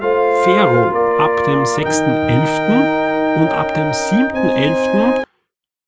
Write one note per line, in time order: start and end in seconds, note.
0.00 0.91 A3
0.00 1.81 F4
0.00 0.91 C5
0.00 0.92 F5
0.91 1.83 A#3
0.91 4.32 A#4
0.91 1.84 D5
1.81 2.74 D#3
1.81 5.22 D#4
1.81 4.34 G5
2.74 3.41 D#4
3.41 4.32 C#4
4.33 5.23 C4
4.33 5.24 C5
4.33 5.24 G#5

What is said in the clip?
Pharaoh ab dem 6.11. und ab dem 7.11